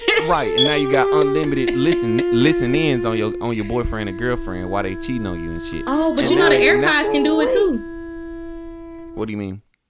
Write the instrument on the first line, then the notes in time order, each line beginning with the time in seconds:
viola
0.00 A#4
0.38 A4
0.72 G4
1.44 F4
3.55 E4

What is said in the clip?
right, and now you got unlimited listen listen ins on your on your boyfriend and girlfriend while they cheating on you and shit. Oh, but and you know the AirPods now, can do it too. What do you mean?